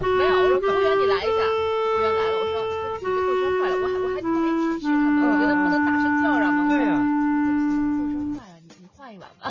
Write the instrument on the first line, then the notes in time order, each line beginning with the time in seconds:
clarinet
0.01 F#4
0.60 G4
1.21 A4
3.01 F#4
4.20 E4
4.79 D4